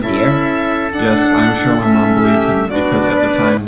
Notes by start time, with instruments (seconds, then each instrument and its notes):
0.00 bassoon C#4, clarinet E4, trumpet A4, violin E5
0.92 bassoon D4, clarinet D4, violin F#5
1.80 bassoon A3, clarinet C#4, violin E5
2.23 trumpet G4
2.69 bassoon B3, clarinet D4, trumpet F#4, violin D5
3.16 trumpet B4